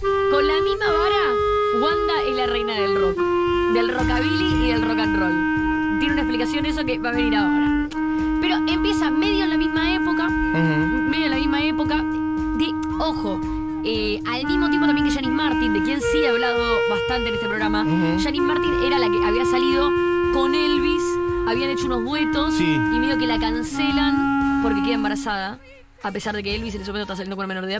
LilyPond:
\new Staff \with { instrumentName = "clarinet" } { \time 4/4 \tempo 4 = 76 g'4 gis'2~ gis'8 g'8 | f'4 dis'2.~ | dis'4 d'4 dis'2~ | dis'1~ |
dis'2~ dis'16 d'4 dis'8.~ | dis'16 ais'2 dis'4 f'8.~ | f'1 | dis'2 cis'2 | }